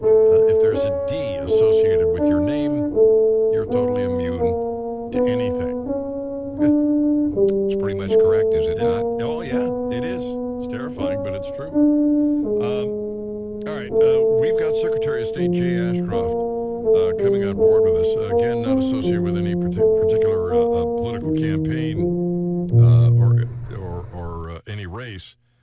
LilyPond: \new Staff \with { instrumentName = "tuba" } { \time 4/4 \tempo 4 = 82 a4 cis'4 a4 d'4 | a4 b4 ais4 b4 | cis'4 d'4 g4 a4 | ais4 b2 cis'4 |
d'4 gis2 a4~ | a4 f4 ais4 a8 g8 | a4 ais8 c'8 f4 a4 | ais4 dis4 f4 ais,4 | }